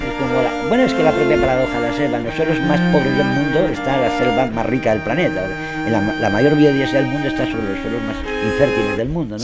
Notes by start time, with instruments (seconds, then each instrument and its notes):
0.00 cello A#3, viola D4, violin A#4 F5
0.75 cello A3, viola C4, violin C5
1.13 viola F4
1.48 cello A#3, viola D4, violin A#4
2.25 cello D#3, viola D#4, violin G5
2.61 cello F3
3.03 cello G3
3.36 cello D#3
3.73 cello A#3, viola D4, violin F5
4.51 cello D#3, viola D#4, violin G5
6.76 cello D#4
7.51 cello C#4
8.24 cello C4, violin G#4 G#5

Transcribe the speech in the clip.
Es como la, bueno, es que la propia paradoja de la selva, en los suelos más pobres del mundo está la selva más rica del planeta. En la, mayor biodiversidad del mundo está sobre los suelos más infértiles del mundo, ¿no?